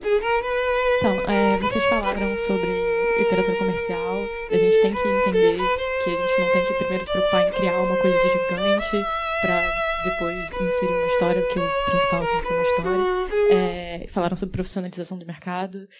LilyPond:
\new Staff \with { instrumentName = "violin" } { \time 4/4 \tempo 4 = 140 gis'8 ais'8 b'2 ais'8. b'16 | cis''8. b'16 ais'2.~ | ais'2~ ais'8 a'4 b'8~ | b'8 a'8 b'8 c''2~ c''8~ |
c''8 d''4 c''2~ c''8 | d''8 e''2.~ e''8~ | e''8 b'2~ b'8 cis''4~ | cis''8 ais'8 b'4 fis'4 gis'4 | }